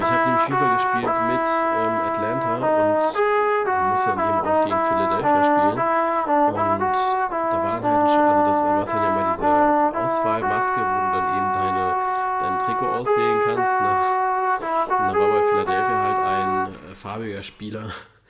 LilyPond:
\new Staff \with { instrumentName = "trombone" } { \time 4/4 \tempo 4 = 115 e'4 fis'4 e'2~ | e'4 dis'4 gis'4 fis'4 | e'8 dis'8 e'4 d'4 e'4 | d'8 e'8 fis'4 e'4 d'4~ |
d'4 e'4 d'4 e'4 | fis'1~ | fis'4 gis'4 fis'2 | e'8 fis'8 gis'4 fis'2 | }